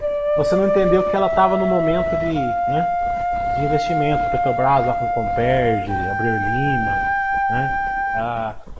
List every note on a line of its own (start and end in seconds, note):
0.00 1.14 D5
1.14 2.32 E5
2.34 5.87 F5
5.87 8.22 G5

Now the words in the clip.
você não entendeu que ela estava no momento de, né, de investimento. Petrobras lá com Comperge, Abreu Lima, né? A,